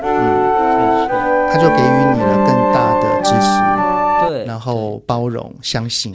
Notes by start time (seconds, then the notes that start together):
0.00 D4 F#4 A4 F#5
0.54 C4 E4
1.07 B3 D4 B4 G5
1.64 A3
2.17 G3 C5 A5
2.71 F#3
3.22 G3 D5 G5
3.76 F#3 A5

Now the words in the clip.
嗯。没错，他就给予你了更大的支持，对，然后包容、相信。